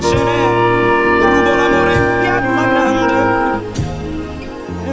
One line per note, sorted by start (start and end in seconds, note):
0.00 2.41 A#3
0.00 2.40 F4
0.00 2.41 D5
0.00 1.21 A#5
1.21 3.61 G5
2.41 3.60 C4
2.41 3.65 E4
2.41 3.00 C5
3.00 3.60 A#4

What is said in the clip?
ce n'è, rubo l'amore in piazza grande e